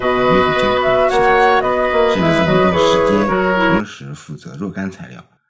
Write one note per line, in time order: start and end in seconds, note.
0.00 0.54 B2
0.00 2.16 F#4
0.00 1.09 B4
0.00 0.80 D#5
0.54 1.08 B3
0.82 1.09 E5
1.09 1.61 A#3
1.09 1.63 C#5
1.09 1.61 F#5
1.61 1.89 B3
1.61 3.26 B4
1.61 2.15 D#5
1.92 2.16 A#3
2.16 2.44 G#3
2.16 2.44 E4
2.16 2.45 E5
2.45 2.72 F#3
2.45 2.71 F#4
2.45 2.71 D#5
2.71 3.27 E3
2.71 3.25 G#4
2.71 3.80 C#5
3.26 3.80 F#3
3.26 3.54 F#4
3.26 3.80 A#4
3.56 3.80 E4